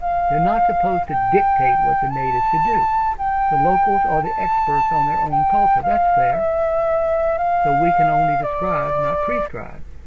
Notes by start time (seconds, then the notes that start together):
0.00 F5
1.06 G5
2.09 A5
3.18 G5
4.22 A5
5.29 G5
5.82 F5
6.32 E5
7.37 F5
8.42 D5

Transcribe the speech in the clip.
They're not supposed to dictate what the natives should do. The locals are the experts on their own culture. That's fair. So we can only describe, not prescribe.